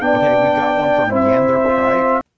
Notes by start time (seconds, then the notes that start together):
0.00 B3 D4 D5 G5
1.09 C4 E4 C5 E5
1.67 F4